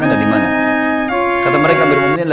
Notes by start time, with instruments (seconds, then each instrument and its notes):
0.00 tuba C4, clarinet D#4, trumpet D#5 G#5
1.08 tuba C#4, clarinet F4, trumpet C#5 F5
1.64 clarinet F#4